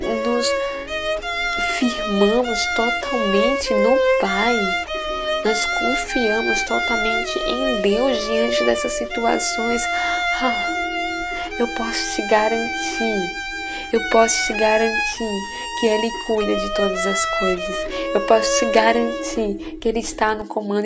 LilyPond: \new Staff \with { instrumentName = "violin" } { \time 4/4 \tempo 4 = 99 cis''4. dis''8 f''4 dis''4 | f''4 cis''4 c''4 f''4 | dis''4 f''4 g''4 f''4 | dis''4 d''2 f''4~ |
f''2. g''4~ | g''2. fis''4 | gis''4 ais''2 dis''4 | e''4 dis''8 cis''2~ cis''8 | }